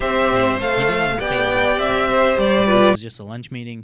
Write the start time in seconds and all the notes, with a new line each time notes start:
0.00 C4 G4 C5 E5
0.59 A3 A4 F5
1.18 B3 G4 D5 G5
1.77 C4 E5
2.09 C5
2.37 G3 D5
2.65 F4 B4